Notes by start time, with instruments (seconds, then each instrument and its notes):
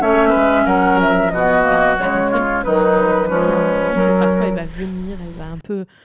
0.00 bassoon A3, clarinet C#4, oboe C#5, flute E5
0.28 oboe B4
0.35 bassoon G#3
0.65 bassoon F#3, oboe A#4, flute F#5
1.01 flute E5
1.30 bassoon B2, clarinet B3, oboe F#4, flute D#5
1.61 clarinet A#3
1.97 bassoon C#3, clarinet G#3, flute C#5
2.31 oboe F4
2.63 bassoon D#3, clarinet F#3, oboe D#4, flute B4
3.28 bassoon F3, clarinet G#3, oboe C#4
3.93 clarinet F#3, bassoon F#3, flute A#4